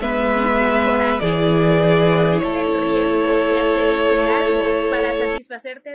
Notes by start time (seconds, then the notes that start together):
0.00 G#3 B3 B4 E5
1.19 E3 E4 G#4 D5
2.38 A3 A4 C#5